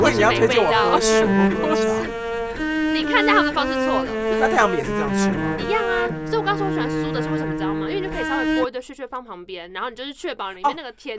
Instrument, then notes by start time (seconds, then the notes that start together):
cello
0.00 A#2
0.49 A#3
1.00 A3
1.25 G3
1.53 A3
2.05 A#3
2.56 D#4
3.03 D4
3.55 C4
4.07 A3
4.58 A#3
4.86 G#3
5.08 G3
5.34 D#3
5.61 A#3
6.09 D#3
8.14 D#4